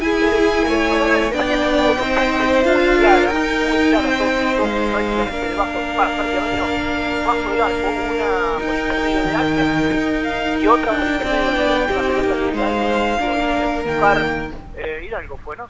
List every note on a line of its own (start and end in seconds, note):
0.00 1.32 E4
0.00 0.66 E4
0.00 0.67 G#4
0.00 1.32 G#5
0.66 1.31 A3
0.66 1.33 C#5
1.31 1.97 B3
1.31 1.98 D4
1.31 2.00 D5
1.31 2.64 G5
1.99 2.64 C4
1.99 2.64 D#4
1.99 2.97 C5
2.64 3.30 D4
2.64 3.30 F4
2.64 3.27 F5
2.97 3.96 A#4
3.27 3.96 D#4
3.27 5.30 D#4
3.27 4.59 G5
3.96 4.62 C4
3.96 5.30 C5
4.62 5.28 G#3
4.62 8.58 F5
5.28 8.58 A#3
5.28 8.57 D4
5.28 11.25 A#4
8.57 11.21 D#4
8.57 9.24 D#4
8.57 10.23 G5
9.24 9.90 D#3
9.93 10.88 D#4
10.23 10.56 F5
10.60 12.56 G5
10.88 11.21 D4
11.22 11.56 C4
11.22 11.88 D4
11.22 11.87 D5
11.56 11.89 B3
11.87 12.23 C4
11.87 13.18 D#4
11.87 12.53 G4
12.23 12.52 A#3
12.52 13.18 G#3
12.52 13.19 C5
12.52 13.86 F5
13.18 13.85 A#3
13.18 13.84 D4
13.18 14.52 A#4
13.84 14.51 D#3
13.84 14.50 A#3
13.84 14.52 G5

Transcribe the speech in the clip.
mere- mereció ganar. Independiente tuvo dos chances muy claras, muy claras, dos, dos prácticamente debajo, bah, prácticamente no, debajo del arco, una por intermedio de Achen y otra por intermedio de, de una pelota que Hidalgo no pudo em- empujar. Eh, Hidalgo fue, ¿no?